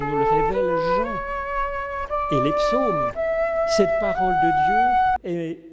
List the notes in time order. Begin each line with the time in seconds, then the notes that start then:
0.00 A4
0.52 B4
1.03 C#5
2.08 D5
3.14 E5
4.14 F#5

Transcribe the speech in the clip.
nous le révèle Jean et les psaumes. Cette parole de Dieu est